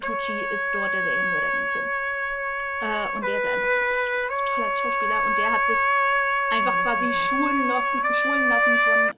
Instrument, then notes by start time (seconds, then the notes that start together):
trumpet
0.01 C#5
3.21 B4
4.29 C#5
8.03 D5